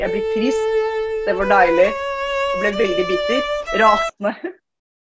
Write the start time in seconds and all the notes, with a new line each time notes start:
0.04 A4
1.40 B4
1.83 C#5
2.71 D5
3.66 E5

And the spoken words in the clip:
Jeg blir trist. Det var deilig. Jeg ble veldig bitter. Rasende.